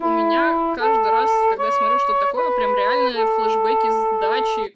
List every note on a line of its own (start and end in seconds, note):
0.00 0.78 E4
0.79 1.56 A4
1.56 2.34 C#5
2.34 3.12 B4
3.13 4.67 A4